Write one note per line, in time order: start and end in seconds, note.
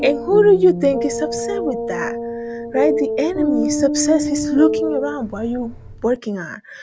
0.00 0.30 A#3
0.30 0.90 F3
0.92 2.72 A#3
2.72 3.33 A3
3.35 4.56 D4
4.56 5.16 A3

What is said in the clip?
And who do you think is upset with that? Right? The enemy is upset. He's looking around. What are you working on?